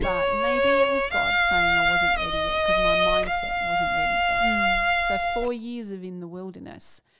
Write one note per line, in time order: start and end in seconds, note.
0.02 1.10 C#5
1.10 2.16 F5
2.16 3.25 D#5
3.26 5.44 F5